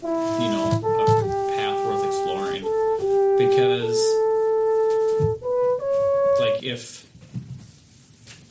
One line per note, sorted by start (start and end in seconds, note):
0.02 0.82 E4
0.82 1.21 A4
1.21 2.61 G4
2.62 2.99 A4
2.99 3.79 G4
3.80 5.40 A4
5.41 5.79 B4
5.79 6.59 C#5